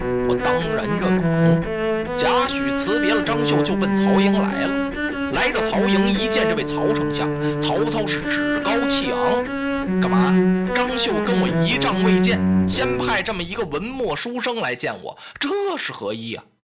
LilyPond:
\new Staff \with { instrumentName = "cello" } { \time 4/4 \tempo 4 = 146 b,4 b8 a8 gis8 fis8 e4 | a4 b4 cis'4 d'4 | d4 g2 cis'4 | d'8 cis'8 b8 a8 g4 a4 |
d1 | d'4 cis'4 b4 cis'4 | fis2 b8 ais8 gis8 fis8 | e8 cis8 fis4 fis,4 b,4 | }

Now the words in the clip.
我当然愿往。贾诩辞别了张绣，就奔曹营来了。来到曹营，一见这位曹丞相，曹操是趾高气昂。干嘛？张绣跟我一仗未见，先派这么一个文墨书生来见我，这是何意啊？